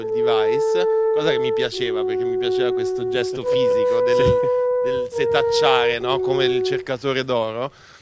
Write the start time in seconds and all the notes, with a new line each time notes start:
0.00 A4
1.72 F#4
3.42 B4
5.12 A#4
5.99 F#4